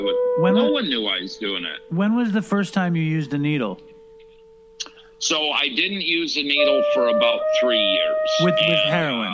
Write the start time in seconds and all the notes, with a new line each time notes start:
0.00 B4
0.81 A4
6.56 D5
7.38 D#5